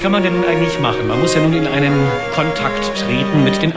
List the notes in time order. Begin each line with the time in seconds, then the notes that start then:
0.00 A#3 F4 A#4 C#5
0.71 D#4 F#4
1.09 C5 D#5
1.48 C#4 G#4 C#5 F5
1.86 B3
2.20 A#3 A#4
2.57 G#3
2.94 G3 D#5